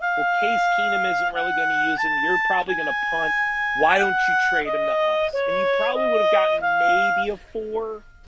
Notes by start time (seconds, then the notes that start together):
0.00 F5
1.33 F#5
1.97 A5
2.67 G#5
3.97 F#5
4.64 D#5
5.32 C#5
5.94 D#5
6.60 F5